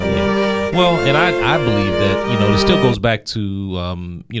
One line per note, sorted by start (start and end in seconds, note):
0.00 0.73 G3
0.00 0.72 G4
0.00 0.72 A#4
0.00 0.71 D5
0.71 1.48 A3
0.71 2.20 F4
0.71 1.83 C5
0.71 1.46 F5
1.48 1.85 A#3
1.48 2.24 D5
1.85 2.22 G#3
1.85 2.94 A#4
2.20 2.94 G3
2.20 2.94 G4
2.20 2.94 D#5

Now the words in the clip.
I love Yeah. it. Well, and I I believe that you know this still goes back to um, you